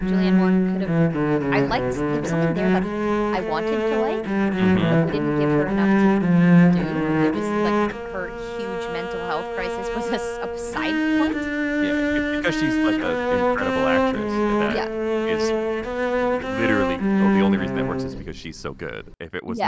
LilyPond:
\new Staff \with { instrumentName = "cello" } { \time 4/4 \tempo 4 = 106 fis4. e8 d8 cis8 b,8 d8 | e8 fis8 gis4 a4. g8 | fis8 e8 d4 g4 f4 | dis4 gis4 ais2~ |
ais2. dis'4 | d'2 dis'4 b4 | c'4 gis4 a2 | b4 c'4 g4 c4 | }